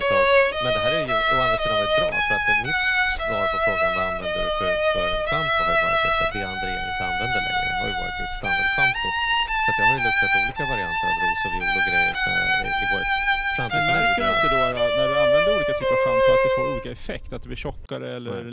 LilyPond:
\new Staff \with { instrumentName = "violin" } { \time 4/4 \tempo 4 = 114 cis''4 dis''4 e''4 dis''4 | gis''4 fis''4 e''2 | dis''2 e''2 | fis''1 |
g''4 ais''4 a''4 g''4 | a''2 g''4 fis''4 | g''2 f''4 e''4 | d''2 c''2 | }